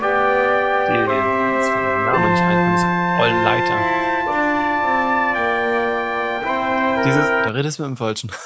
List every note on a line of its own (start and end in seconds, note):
0.00 1.05 B3
0.00 2.13 G4
0.00 1.06 D5
0.00 1.08 G5
1.05 2.12 C4
1.05 4.26 C5
1.05 2.13 E5
2.13 3.21 F3
2.13 6.42 F4
2.13 5.34 A5
3.21 3.73 F4
3.73 4.26 E4
4.26 4.82 D4
4.26 6.40 D5
4.82 5.35 C4
5.34 6.42 A#3
5.34 7.48 G5
6.43 7.49 C4
6.43 7.49 E4
6.43 6.97 C5
6.97 7.49 A#4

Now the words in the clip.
die, jetzt fällt mir der Name nicht ein, von dieser ollen Leiter. Dieses. Da redest du mit dem Falschen.